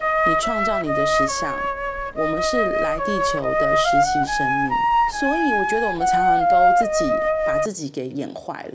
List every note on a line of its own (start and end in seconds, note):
0.00 0.41 D#5
0.41 0.84 E5
0.85 1.27 D#5
1.27 2.12 C#5
2.14 2.97 D#5
2.97 3.40 C#5
3.42 3.84 D#5
3.84 4.04 F5
4.04 4.25 F#5
4.26 4.68 G#5
4.69 5.11 A#5
5.11 5.97 G#5
5.97 6.39 F#5
6.39 6.82 F5
6.82 7.66 D#5